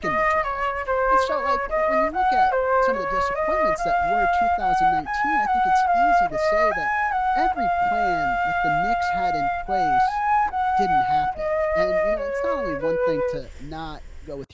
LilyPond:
\new Staff \with { instrumentName = "flute" } { \time 4/4 \tempo 4 = 143 dis''4 cis''4 c''4 cis''4 | dis''4 fis''4 c''4 cis''4 | dis''4 f''2 fis''4 | gis''4 fis''4 f''4 dis''4 |
gis''4 fis''4 f''2~ | f''2. fis''4 | gis''4 fis''2 dis''4~ | dis''4 cis''4. b'4. | }